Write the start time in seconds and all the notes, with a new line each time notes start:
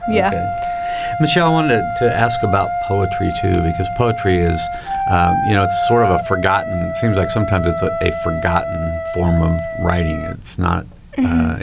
0.00 F5
4.83 G5
5.53 F5
6.22 E5